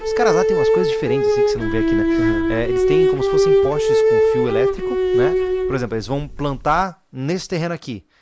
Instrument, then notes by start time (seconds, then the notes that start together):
viola
0.00 A4
1.04 G#4
1.59 E4
2.64 F#4
3.18 G4
3.72 A4
4.47 G4
4.77 F#4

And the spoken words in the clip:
Os caras lá têm umas coisas diferentes, assim, que você não vê aqui, né? Uhum. É, eles têm como se fossem postes com fio elétrico, né? Por exemplo, eles vão plantar nesse terreno aqui.